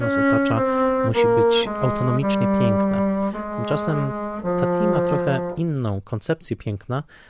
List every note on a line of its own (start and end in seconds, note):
0.00 0.55 C#4
0.55 1.11 C4
1.14 1.64 A#3
1.64 2.20 G#3
2.21 3.32 G3
3.32 4.42 G#3
4.42 5.54 F3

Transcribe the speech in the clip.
nas otacza, musi być autonomicznie piękne. Tymczasem Tati ma trochę inną koncepcję piękna